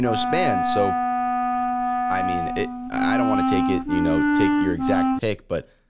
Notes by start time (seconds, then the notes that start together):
0.00 B3
2.92 C4
3.85 D4
4.75 C4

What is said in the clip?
know span. So I mean, it. I don't want to take it, you know, take your exact pick, but